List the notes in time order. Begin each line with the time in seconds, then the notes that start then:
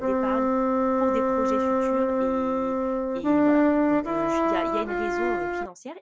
0.00 C4
3.22 D4
4.04 E4
4.86 F4